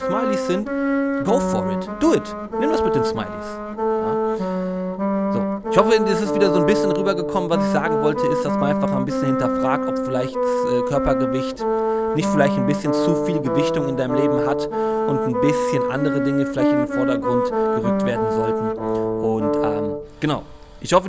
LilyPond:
\new Staff \with { instrumentName = "bassoon" } { \time 4/4 \tempo 4 = 96 c'4 cis'4 fis4 gis4 | a4 gis4 a4 fis4 | g4 a4 d2 | g8 a8 b8 g4 c'4.~ |
c'8 b4 c'4 a4 g8~ | g8 d4 e4 d4 a8~ | a8 b4 cis'4 d'8 cis'8 b8 | a8 g8 a4 a,4 d4 | }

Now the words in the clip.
Smileys sind, go for it, do it, nimm das mit den Smileys. Ja? So, ich hoffe, es ist wieder so ein bisschen rübergekommen. Was ich sagen wollte, ist, dass man einfach ein bisschen hinterfragt, ob vielleicht äh, Körpergewicht nicht vielleicht ein bisschen zu viel Gewichtung in deinem Leben hat und ein bisschen andere Dinge vielleicht in den Vordergrund gerückt werden sollten. Und ähm, genau, ich hoffe,